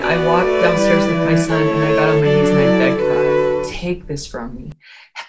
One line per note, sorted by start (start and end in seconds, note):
0.00 0.39 B3
0.00 0.74 F#4
0.00 1.48 B4
0.00 1.48 D5
0.40 0.73 A3
0.73 1.10 G3
0.73 2.23 E4
1.11 1.48 E3
1.48 2.22 A3
1.48 3.70 A4
1.48 2.22 C#5
2.23 2.96 F#3
2.23 2.60 D4
2.23 2.98 D5
2.61 2.98 E4
2.96 3.70 D3
2.96 3.72 F#4
2.96 3.72 B4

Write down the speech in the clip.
I walked downstairs with my son and i got on my knees and i begged god take this from me.